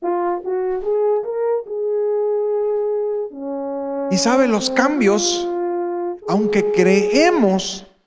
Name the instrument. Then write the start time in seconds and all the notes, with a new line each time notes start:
horn
0.02 F4
0.44 F#4
0.82 G#4
1.23 A#4
1.66 G#4
3.30 C#4
4.57 C4
4.94 F4
6.21 G#4